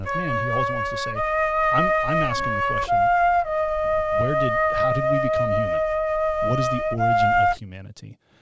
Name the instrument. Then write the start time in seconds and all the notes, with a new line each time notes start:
flute
0.04 C#5
1.14 D#5
2.28 C#5
2.87 F5
3.44 D#5
6.97 F5